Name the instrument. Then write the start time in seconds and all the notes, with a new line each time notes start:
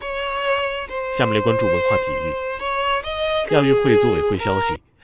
violin
0.01 C#5
0.88 C5
2.59 C#5
3.03 D#5
3.48 G#4
4.38 A#4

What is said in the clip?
下面来关注文化体育。亚运会组委会消息，